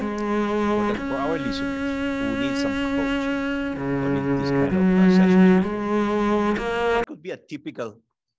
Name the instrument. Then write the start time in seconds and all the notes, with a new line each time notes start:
cello
0.00 G#3
0.97 C#4
3.76 C#3
4.70 F#3
5.62 G#3
6.57 A#3